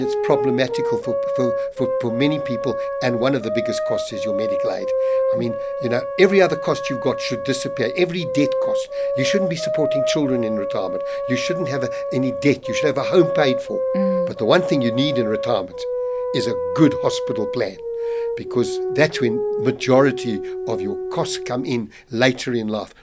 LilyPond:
\new Staff \with { instrumentName = "horn" } { \time 4/4 \tempo 4 = 88 gis'4 ais'8 cis''4 c''8 cis''4~ | cis''4 dis''4 cis''4 c''4 | cis''1 | c''4 cis''4 dis''4 cis''4~ |
cis''2~ cis''8 c''8 cis''4 | c''4 cis''2 b'4~ | b'2 ais'4 fis'4 | gis'4 fis'2. | }